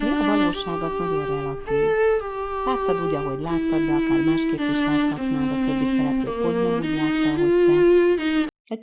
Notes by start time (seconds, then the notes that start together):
0.00 D4
0.54 G4
1.67 A4
2.19 G4
3.49 E4
4.58 D4
5.17 C4
6.26 A#3
6.82 D#4
7.36 F4
8.18 D#4